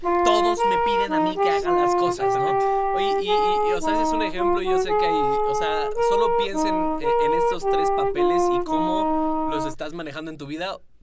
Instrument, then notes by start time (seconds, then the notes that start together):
saxophone
0.02 F4
0.56 A#4
1.06 D#4
1.34 G4
1.61 F4
2.16 G4
3.24 G#4
3.78 D#4
4.34 F4
4.61 F#4
4.85 G#4
5.94 A#4
6.50 D#4
7.01 A#4
7.60 G4
8.12 F4
8.64 D#4